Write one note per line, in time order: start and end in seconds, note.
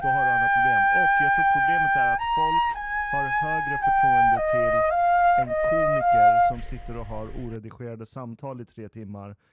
0.00 2.18 G5
2.18 2.73 A#5
2.73 3.81 G#5
3.81 4.36 G5
4.36 4.90 D#5
4.90 5.44 F5
5.46 6.00 D#5
6.00 6.54 F5